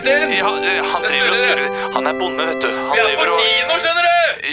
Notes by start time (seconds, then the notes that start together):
0.00 B3 D4 G4 G5
0.95 G3 G4 B4
1.94 C4 C5 E5
2.90 A3 A4 F5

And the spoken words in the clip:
står... Ja, han driver og surrer. Han er bonde, vet du. Han driver og kino, skjønner du!